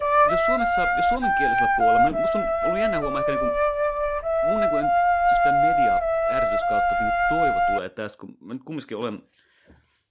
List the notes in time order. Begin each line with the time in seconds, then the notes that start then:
0.00 D5
0.28 E5
0.57 F5
1.21 G5
1.79 F5
2.12 E5
3.01 D5
4.22 E5
4.81 F5
6.00 E5
6.60 F5